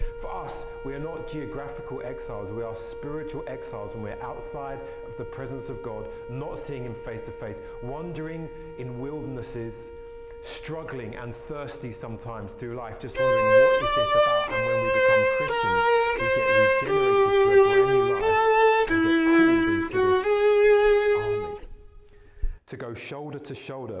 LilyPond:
\new Staff \with { instrumentName = "violin" } { \time 4/4 \tempo 4 = 89 ais'1~ | ais'1~ | ais'1~ | ais'1~ |
ais'2.~ ais'8 c''8~ | c''8 d''4 c''4. ais'4 | c''4 g'2 a'4 | e'4. fis'8 gis'2 | }